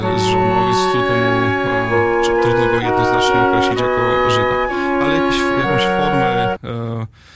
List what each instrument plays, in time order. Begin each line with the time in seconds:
0.00 bassoon F#3, clarinet F#4, oboe C#5, flute A5
0.93 bassoon C#4, flute G#5
1.88 bassoon A#3, clarinet F4
2.36 oboe B4
2.79 bassoon D#4, clarinet F#4, oboe A#4, flute F#5
3.27 bassoon C#4
3.75 bassoon B3, oboe D#5, flute G#5
4.68 bassoon C#4, clarinet F4, oboe C#5
5.61 bassoon F#3, clarinet A#4, flute F#5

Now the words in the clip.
z, żoną, więc trudno mu, e, trudno go jednoznacznie określić jako Żyda. Ale jakiś, jakąś formę e,